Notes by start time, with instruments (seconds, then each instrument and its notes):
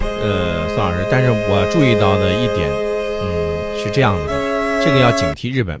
0.00 cello G#3, viola G#4, violin C5 D#5
4.27 cello C#4, violin C#5 E5